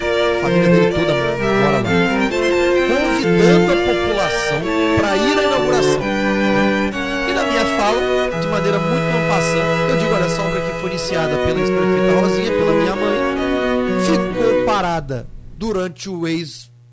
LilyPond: <<
  \new Staff \with { instrumentName = "violin" } { \time 4/4 \tempo 4 = 130 d''4 c''4 d''4 e''4 | f''8. g''16 a''16 c'''16 a''8 g''4 f''4~ | f''4 g''4 a''2~ | a''4 g''2 fis''4 |
e''4 dis''4 e''2~ | e''1 | dis''4 cis''2 b'4 | cis''4 dis''4 cis''4 b'4 | }
  \new Staff \with { instrumentName = "violin" } { \time 4/4 ais'4. a'8 ais'2 | a'8 ais'8 c''4. ais'8 a'4 | d''2 cis''4 d''4~ | d''8 c''8 b'2 cis''4~ |
cis''4 b'2.~ | b'1~ | b'4 ais'2 gis'4 | fis'1 | }
  \new Staff \with { instrumentName = "viola" } { \time 4/4 f'2. g'4 | c'4 f'4. e'8 f'4~ | f'4 ais'4 e'4 g'4 | fis'4 d'2 cis'4~ |
cis'4 fis'4 gis'2~ | gis'1 | fis'2. dis'8 e'8 | dis'8 cis'4 b4 ais8 dis'4 | }
  \new Staff \with { instrumentName = "cello" } { \time 4/4 ais4 f4 ais8 a8 g4 | f8 g8 a8 ais8 c'4 f4 | ais2 a4 d'4 | d4 g2 ais4~ |
ais4 b4 e2~ | e1 | b4 fis2 gis4 | ais4 b4 fis4 b,4 | }
>>